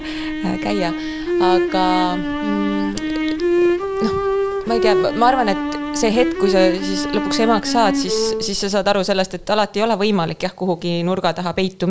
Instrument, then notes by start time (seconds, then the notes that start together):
viola
0.00 D#4
1.26 F4
1.68 D#4
2.08 D4
2.96 D#4
3.38 F4
3.78 G4
4.67 F#4
5.06 D4
6.15 E4
6.34 F#4
6.55 E4
6.79 D4
7.62 C#4
8.06 A3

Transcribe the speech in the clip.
käia, aga mm, noh ma ei tea, ma arvan, et see hetk, kui sa siis lõpuks emaks saad, siis, siis sa saad aru sellest, et alati ei ole võimalik jah, kuhugi nurga taha peitu